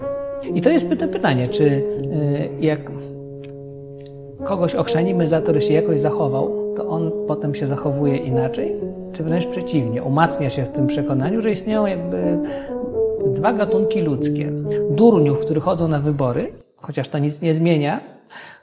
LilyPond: \new Staff \with { instrumentName = "tuba" } { \time 4/4 \tempo 4 = 123 cis'4 f4 fis4 gis4 | cis1~ | cis4 cis'4 ais4 gis4~ | gis1 |
cis'8 b8 ais8 gis8 fis4 b4~ | b4 cis'4 d'4 fis4 | cis'4 d'8 cis'8 b8 a8 g4 | a4 d4 gis4 a4 | }